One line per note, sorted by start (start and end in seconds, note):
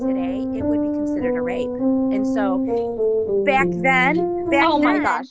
0.00 0.59 C4
0.60 1.19 D4
1.20 1.79 B3
1.79 2.67 C4
2.67 2.96 A#3
2.96 3.26 A3
3.27 3.56 G3
3.59 4.16 F3
4.16 4.45 F4
4.46 4.73 E4
4.73 5.03 D4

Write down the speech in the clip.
today, it would be considered a rape. And so back then, back oh my then, gosh,